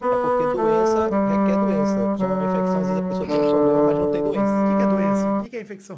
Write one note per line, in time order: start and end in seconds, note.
0.01 0.56 B3
0.56 1.09 A3
1.09 2.18 G3
2.18 3.27 F#3
3.27 4.33 D3
4.33 5.42 G3